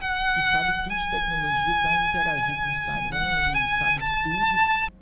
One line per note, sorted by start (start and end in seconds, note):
0.00 0.89 F#5
0.89 3.11 G#5
3.11 3.54 F#5
3.54 3.98 G#5
4.00 4.89 A5